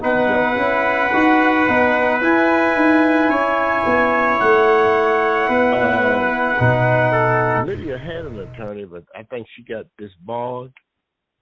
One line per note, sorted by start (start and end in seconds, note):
0.00 0.56 B3
0.00 0.55 D#4
0.00 3.29 B4
0.00 2.21 F#5
0.55 1.11 C#4
0.55 1.10 E4
1.13 1.67 D#4
1.13 1.67 F#4
1.67 2.21 B3
1.67 2.21 D#4
2.21 2.75 E4
2.21 6.57 E4
2.21 4.39 G#5
2.75 3.28 D#4
3.28 3.82 C#4
3.28 5.47 C#5
3.85 4.40 B3
4.39 5.48 A3
4.39 7.66 F#5
5.48 6.57 B3
5.48 7.12 B4
6.58 7.68 B2
6.58 7.67 D#4
7.12 7.66 A4